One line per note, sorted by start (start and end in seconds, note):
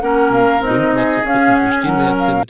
0.00 0.60 A#3
0.00 0.62 C#4
0.00 0.94 A#4
0.00 0.31 F#5
0.32 0.63 F5
0.60 1.21 C4
0.60 1.24 D#4
0.60 1.25 D#5
0.95 1.87 G#4
1.24 1.85 C#4
1.24 2.43 C#4
1.24 1.55 F5
1.55 1.70 F#5
1.70 1.83 G#5
1.83 2.43 F#3
1.83 2.43 A#4
1.83 2.14 F#5
2.19 2.43 F5